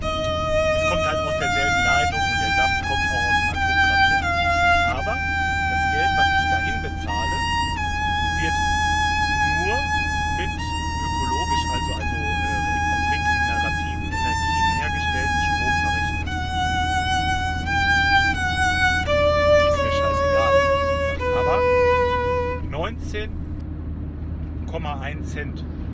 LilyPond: \new Staff \with { instrumentName = "violin" } { \time 4/4 \tempo 4 = 85 dis''2 f''4 g''4 | gis''4 g''4 f''4 g''4~ | g''2 ais''4 gis''4~ | gis''2. ais''4~ |
ais''4 gis''2. | a''4 gis''2 fis''4~ | fis''4 g''4 fis''4 d''4 | cis''2 b'2 | }